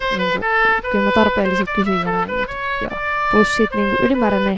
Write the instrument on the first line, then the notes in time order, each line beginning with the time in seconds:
oboe
0.00 C5
0.18 B4
0.41 A4
0.83 B4
1.43 C5
1.66 D5
1.85 E5
2.05 A4
2.28 B4
2.47 C#5
2.89 D5
3.70 C5
4.13 B4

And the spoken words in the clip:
niin kuin, kyllä mä tarpeellisit kysyin ja näin, mutta joo. Plus sit niin kuin ylimääräinen